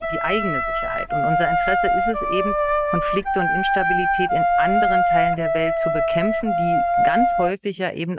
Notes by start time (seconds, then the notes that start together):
0.00 E5
1.09 F5
2.13 D5
3.24 G5
4.28 F5
5.36 E5
6.44 F5